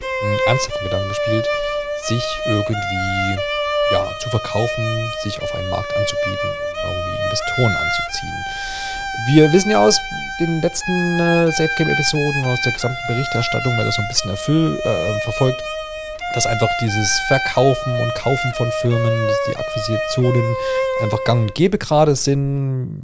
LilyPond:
\new Staff \with { instrumentName = "violin" } { \time 4/4 \tempo 4 = 89 c''4 d''2 dis''4 | f''4 d''4 dis''2 | d''2 dis''4 f''4 | g''1 |
gis''4 g''4 gis''8 g''8 f''4~ | f''4 dis''2. | f''4 g''4 dis''4 f''8 dis''8 | cis''4 dis''4 c''2 | }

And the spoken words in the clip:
einen ernsthaften Gedanken spielt, sich irgendwie ja, zu verkaufen, sich auf einen Markt anzubieten, um irgendwie Investoren anzuziehen. Wir wissen ja aus den letzten äh, Game-Episoden und aus der gesamten Berichterstattung, wer das so ein bisschen erfüll, äh, verfolgt, dass einfach dieses Verkaufen und Kaufen von Firmen, dass die Akquisitionen einfach gang und gäbe gerade sind.